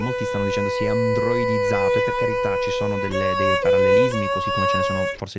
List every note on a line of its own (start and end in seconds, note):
0.00 3.10 B4
3.11 3.62 C#5
3.62 4.11 B4
4.11 5.14 C#5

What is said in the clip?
molti stanno dicendo si è androidizzato e per carità ci sono delle, dei parallelismi così come ce ne sono forse